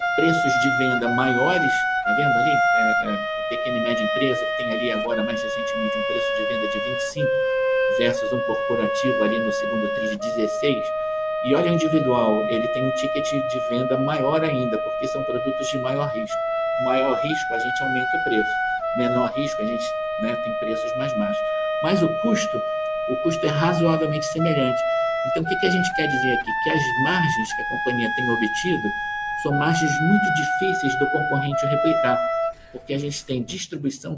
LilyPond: \new Staff \with { instrumentName = "clarinet" } { \time 4/4 \tempo 4 = 59 f''4 fis''4 f''4 dis''4~ | dis''4 cis''2 c''4 | cis''2 dis''2~ | dis''1 |
e''4 fis''4. e''8 dis''4~ | dis''1 | e''4 fis''8 g''8 a''4 gis''4~ | gis''4 fis''2 e''4 | }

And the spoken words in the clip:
preços de venda maiores, está vendo ali? É, é, pequena e média empresa, que tem ali agora, mais recentemente, um preço de venda de 25 versus um corporativo ali no segundo TRI de 16. E olha individual, ele tem um ticket de venda maior ainda, porque são produtos de maior risco. Maior risco, a gente aumenta o preço. Menor risco, a gente né, tem preços mais baixos. Mas o custo, o custo é razoavelmente semelhante. Então, o que, que a gente quer dizer aqui? Que as margens que a companhia tem obtido são margens muito difíceis do concorrente replicar, porque a gente tem distribuição,